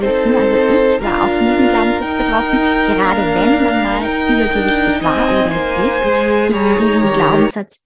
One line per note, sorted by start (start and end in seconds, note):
0.00 1.02 C4
0.00 1.00 D#4
0.00 0.99 A4
0.00 1.01 C5
0.99 2.01 D4
0.99 2.02 F4
0.99 4.99 A#4
0.99 2.01 F5
2.01 3.01 D#4
2.01 3.03 D#4
2.01 3.01 G5
3.01 4.01 A#3
3.01 4.01 D4
3.01 4.02 F5
4.01 4.51 D#4
4.01 6.01 D#4
4.01 5.01 G5
4.52 5.02 D4
5.01 5.51 C4
5.01 5.50 D#5
5.01 6.51 G#5
5.50 6.01 A#3
5.50 6.50 C5
6.01 6.51 G#3
6.01 7.01 G#4
6.51 6.76 G3
6.51 7.51 C#5
6.51 7.51 A#5
6.79 7.03 D#4
7.01 7.51 D#3
7.01 7.51 G4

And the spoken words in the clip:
wissen. Also ich war auch von diesem Glaubenssatz betroffen. Gerade wenn man mal übergewichtig war oder es ist, gibt es diesen Glaubenssatz,